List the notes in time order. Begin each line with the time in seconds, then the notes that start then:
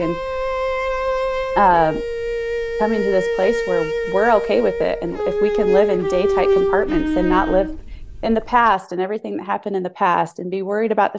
0.00 C5
1.75 A#4
5.15 G#4
6.01 G4
6.87 D#4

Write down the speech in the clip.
And uh, coming to this place where we're okay with it. And if we can live in day tight compartments and not live in the past and everything that happened in the past and be worried about the